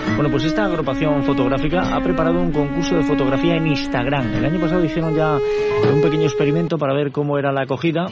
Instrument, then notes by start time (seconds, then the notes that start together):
viola
0.00 D#4
0.84 C#4
1.70 C4
2.51 C#4
4.18 D#4
5.01 G#4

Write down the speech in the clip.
Bueno, pues esta agrupación fotográfica ha preparado un concurso de fotografía en Instagram. El año pasado hicieron ya un pequeño experimento para ver cómo era la acogida.